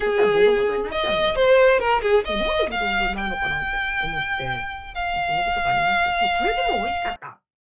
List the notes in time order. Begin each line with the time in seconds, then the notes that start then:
0.00 G#4
0.91 D#5
1.35 C5
1.79 A#4
2.01 G#4
2.24 D#5
2.71 F5
3.17 G5
4.94 F5